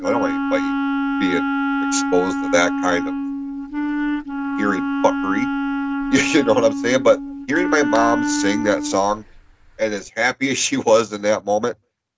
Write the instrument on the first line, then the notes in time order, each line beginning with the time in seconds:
clarinet
0.00 C#4
3.69 D4
4.25 C#4
7.49 D4